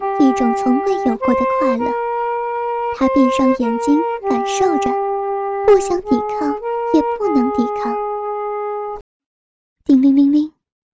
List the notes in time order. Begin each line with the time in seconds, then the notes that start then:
0.00 G4
1.20 C5
1.77 A#4
2.99 C5
3.59 A#4
4.19 G4
6.02 G#4
6.59 A#4
7.18 G#4